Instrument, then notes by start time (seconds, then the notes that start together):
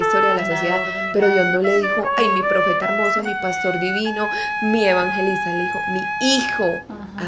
trumpet
0.00 A4
0.38 E5
1.20 F#5
1.63 E5
1.82 D5
2.03 C#5
2.42 D5
2.81 E5
3.24 F#5
4.04 G#5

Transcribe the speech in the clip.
historia de la sociedad. Pero Dios no le dijo, ay, mi profeta hermoso, mi pastor divino, mi evangelista. Le dijo, mi hijo Ajá.